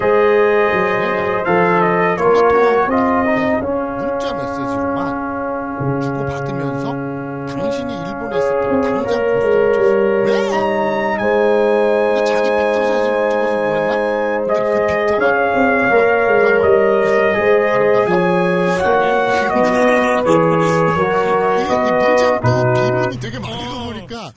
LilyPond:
<<
  \new Staff \with { instrumentName = "trumpet" } { \time 4/4 \tempo 4 = 83 dis''2 f''8 dis''8 cis''4 | dis''4 f''2.~ | f''1~ | f''2~ f''8 ais''4 gis''8~ |
gis''1 | dis''4 f''2 dis''4~ | dis''4 gis''4 fis''4 dis''4 | cis''2 dis''4 b'4 | }
  \new Staff \with { instrumentName = "horn" } { \time 4/4 c''2. ais'4 | gis'1~ | gis'2.~ gis'8 cis''8~ | cis''2.~ cis''8 c''8~ |
c''1~ | c''4 cis''2. | c''4 cis''2 b'4~ | b'4 ais'4 b'4 fis'4 | }
  \new Staff \with { instrumentName = "trombone" } { \time 4/4 gis'2 a'4 f'8 fis'8 | f'8 dis'8 cis'2.~ | cis'2.~ cis'8 gis'8~ | gis'8 ais'2 dis'4.~ |
dis'1 | gis'2 ais'2 | gis'2 fis'2 | gis'4 fis'2 dis'4 | }
  \new Staff \with { instrumentName = "tuba" } { \time 4/4 gis4 fis4 f4 ais4 | c'4 cis'2. | cis2~ cis8 cis'4. | c'8 ais8 gis8 g2 gis8~ |
gis1~ | gis4 cis'8 c'8 ais8 gis8 g4 | gis4 f4 ais4 b4 | e4 fis4 b4 b,4 | }
>>